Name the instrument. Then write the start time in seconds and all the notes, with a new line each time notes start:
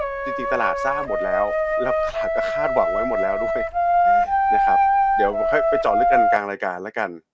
flute
0.00 C#5
1.06 D#5
2.12 E5
3.72 F5
4.25 G5
5.31 E5
5.84 F5